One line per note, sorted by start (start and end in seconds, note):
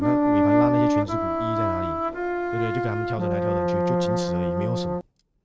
0.00 1.05 D4
1.07 2.12 E4
2.13 3.17 F4
3.17 5.01 F3